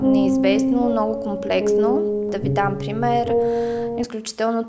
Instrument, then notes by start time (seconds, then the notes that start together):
tuba
0.00 C4
0.80 C#4
1.58 G#3
2.43 C#3
3.25 A#3